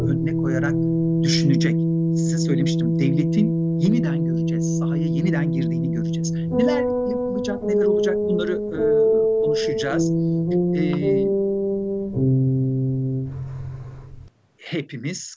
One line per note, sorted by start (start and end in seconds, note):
0.00 6.51 E3
6.51 7.61 B3
7.61 8.74 G#3
8.77 9.90 A3
9.90 10.46 E3
10.46 11.01 F3
11.01 12.14 G3
12.15 13.28 C3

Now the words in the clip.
önüne koyarak düşünecek. Size söylemiştim devletin yeniden göreceğiz. Sahaya yeniden girdiğini göreceğiz. Neler yapılacak, neler olacak bunları e, konuşacağız. E, hepimiz